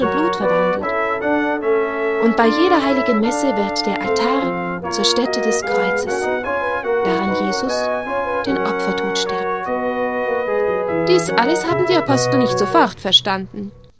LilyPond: <<
  \new Staff \with { instrumentName = "trumpet" } { \time 4/4 \tempo 4 = 149 cis''4 d''4 e''4 fis''4 | e''2 d''4 e''4 | f''1 | cis''4 dis''4 f''4 fis''4 |
gis''4 fis''2 gis''4~ | gis''4 fis''2 cis''4 | dis''2. e''4 | fis''4 e''4 dis''4 cis''4 | }
  \new Staff \with { instrumentName = "horn" } { \time 4/4 ais'4 b'4 a'2~ | a'1~ | a'1 | f'4 fis'4 gis'4 fis'4 |
cis''8 b'8 ais'4 b'8 ais'8 dis''4 | cis''8 b'8 ais'2. | b'1 | ais'4 gis'8 ais'8 b'4. ais'8 | }
  \new Staff \with { instrumentName = "trombone" } { \time 4/4 fis'2 e'4 d'4 | cis'2 f'4 e'4 | d'2 c'2 | ais2 b4 cis'8 dis'8 |
f'4 fis'2. | f'4 cis'2 fis'4~ | fis'2 gis'2 | cis'8 dis'8 e'4 fis'4.~ fis'16 e'16 | }
  \new Staff \with { instrumentName = "tuba" } { \time 4/4 fis4 b4 cis'4 d'4 | a2 d'4 cis'4 | d'2 a4 f4 | ais2 gis4 ais8 b8 |
cis'4 ais8 e'8 dis'8 cis'8 b4 | cis'4 fis2. | b4. ais8 gis8 fis8 e4 | fis4 cis4 b,4 fis4 | }
>>